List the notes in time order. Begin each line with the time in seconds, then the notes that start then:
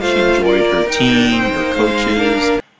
0.00 A3 F4 C5 F5
0.43 A#3 A#4 D5
0.86 D#4 G5
1.10 D4
1.30 C4 C5
1.54 A#3
1.74 G#3 F5
2.15 A#3 D4 A#4